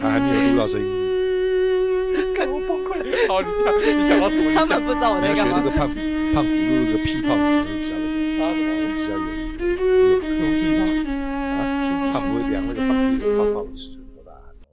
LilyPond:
\new Staff \with { instrumentName = "viola" } { \time 4/4 \tempo 4 = 141 cis'4. fis'2~ fis'8~ | fis'1 | gis'4 d'4 dis'4 d'4~ | d'2 dis'2~ |
dis'4 d'4 dis'2~ | dis'2~ dis'8 f'8 fis'4 | dis'2 cis'2~ | cis'2 c'4 gis4 | }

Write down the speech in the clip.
他还没有录到声音，看我崩溃。好，你讲，你想到什么？他们不知道我在干嘛。学那个胖胖虎录那个屁炮，可能会比较那个啊，什么？比较有有有用？什么屁炮啊？胖虎会量那个放屁那个泡泡的尺寸有多大？